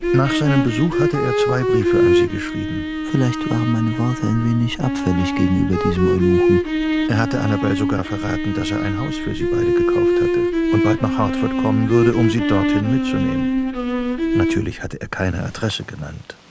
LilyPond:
\new Staff \with { instrumentName = "viola" } { \time 4/4 \tempo 4 = 131 f'8 dis'8 cis'8 dis'8 f'8 gis'4 fis'8 | f'4 dis'2.~ | dis'2~ dis'8 cis'4.~ | cis'8 gis'8 fis'8 f'4 dis'4 cis'8~ |
cis'4. dis'2~ dis'8~ | dis'8 f'2~ f'8 e'4 | c'2 f'8 e'8 d'4 | c'2 b4 e'4 | }